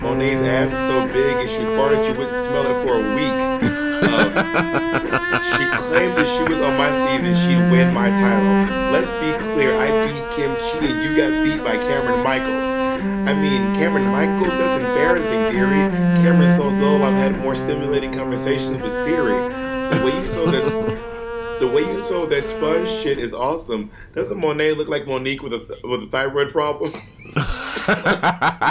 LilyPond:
\new Staff \with { instrumentName = "cello" } { \time 4/4 \tempo 4 = 83 c4 c'8 b8 a4 b4 | c'4 d'4 e'4 f'4 | b4 c'4 f4 g4 | c'8 ais8 a4 ais4 dis'4 |
b4 c'4 g2 | c'8 b8 a8 g8 f4 g4 | c2 b4 c'4 | a4 ais2 a4 | }